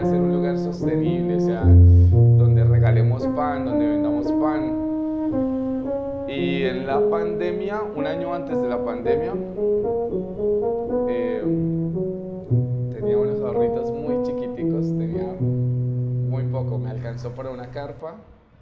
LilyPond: \new Staff \with { instrumentName = "tuba" } { \time 4/4 \tempo 4 = 113 f4. dis8 f4 f,4 | ais,2 c'4 d'4 | dis'2 c'4 cis'4 | f8 fis8 gis2 cis'4 |
b4 ais8 fis8 gis8 ais8 fis8 gis8 | ais8 b4 e4 fis4 b,8~ | b,8 gis4 ais4 b4 e8~ | e8 fis8 b,2. | }